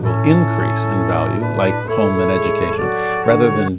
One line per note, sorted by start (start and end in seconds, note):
0.00 1.85 A2
0.00 1.38 C#4
0.00 1.85 E4
0.00 1.41 A4
1.38 1.84 D4
1.38 1.87 B4
1.85 2.33 A3
1.85 2.78 E4
1.85 3.68 A4
1.85 2.77 C#5
2.33 2.79 G#3
2.77 3.26 F#3
2.77 3.68 F#4
2.77 3.23 D5
3.23 3.68 D3
3.23 3.68 C#5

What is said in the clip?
will increase in value, like home and education, rather than